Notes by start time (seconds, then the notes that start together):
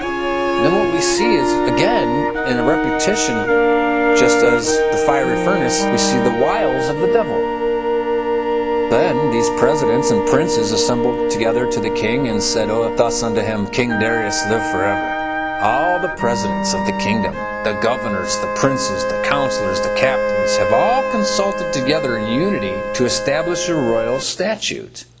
0.00 C#3 F4 C#5 G#5
1.16 D4 A#4 A#5
2.34 D#4 F#5
3.46 A#3 D4 F5
4.61 D#3 D#4 G5
5.23 F3
5.77 G3
6.34 D#3
6.94 A#3 D4 F5
13.86 D#4 G5
16.18 G3 A#5
17.31 G#3 C5 G#5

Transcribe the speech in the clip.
Then what we see is, again, in a repetition, just as the fiery furnace, we see the wiles of the devil. Then these presidents and princes assembled together to the king and said oh, thus unto him, King Darius, live forever. All the presidents of the kingdom, the governors, the princes, the counselors, the captains, have all consulted together in unity to establish a royal statute.